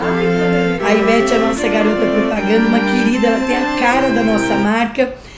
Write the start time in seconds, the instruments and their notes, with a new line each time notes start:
0.00 cello F3, viola C4, violin A4 F5
0.78 cello G3, viola A#3, violin G4 E5
1.18 cello A3, viola C4
1.56 cello A#3, viola D4, violin F4 D5
1.94 cello A3, viola C4
2.35 cello G3, viola D4, violin A#4 G5
3.12 cello C4, viola C4, violin C5 A5
3.48 viola D4
3.89 cello C3, viola E4, violin G5
4.28 violin A#4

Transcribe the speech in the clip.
Ai, que maravilha! A Ivete é a nossa garota propaganda, uma querida, ela tem a cara da nossa marca.